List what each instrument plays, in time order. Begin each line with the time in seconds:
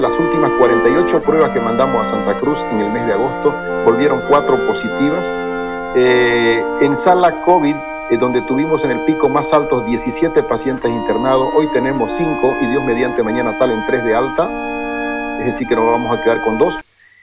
0.00 bassoon A#3, saxophone D4, viola F4, oboe D5
0.60 bassoon A3, saxophone C4
1.21 bassoon G3, saxophone A#3, viola A#4, oboe E5
1.80 saxophone C4
2.42 bassoon F3, saxophone D4, oboe F5
3.62 saxophone C4, viola A4
4.21 saxophone A#3, viola G4
4.83 saxophone C4, viola A4
6.00 bassoon A#3, saxophone D4, viola A#4
7.23 bassoon D#4, saxophone D#4, oboe G5
8.41 bassoon D#3
10.80 bassoon D4, saxophone F4, oboe A#5
11.43 saxophone D#4
11.99 saxophone F4, oboe G#5
13.21 bassoon D#4, saxophone D#4, oboe G5
14.39 saxophone A#3, bassoon D4, oboe G#5
15.62 saxophone D#4, bassoon D#4, oboe G5